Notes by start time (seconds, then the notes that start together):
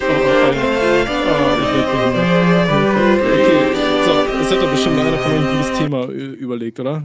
0.00 C4 D#4 G4 C5
0.25 A#3 D4
0.52 A3 C4 C5 F5
0.80 F4
1.05 B3 D4 D5
1.59 C4 D#4 D#5
1.85 G4 C5
2.13 F3 G#4 D5
2.66 G3 G4 B4
2.94 F4 C5
3.19 C4 D#4 G4
3.72 B3 D4 D5
4.26 C4 D#5
4.83 C3
5.35 C4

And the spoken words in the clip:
Oh, Alter. Oh, ich werd behindert. Hilfe. Okay, ey, ey. so, es hat da bestimmt einer von euch ein gutes Thema äh, überlegt, oder?